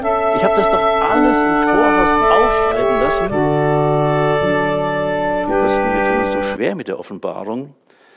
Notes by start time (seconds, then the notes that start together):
0.00 C#4 A4 E5
1.08 D4 F#5
1.66 D5
2.19 A3 E5
2.75 G4 C#5
3.28 D3 F#4 A4 D5
4.39 F#3 D4
5.47 G3 G4 B4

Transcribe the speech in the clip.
ich habe das doch alles im Voraus aufschreiben lassen. Und wir Christen, wir tun uns so schwer mit der Offenbarung.